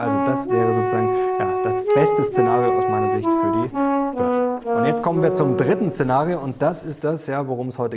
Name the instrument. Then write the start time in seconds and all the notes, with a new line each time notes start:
saxophone
0.00 C#4
0.45 F#4
1.83 G#4
2.29 F#4
3.20 E4
3.70 C#4
4.13 B3
4.62 A#3
5.05 F#3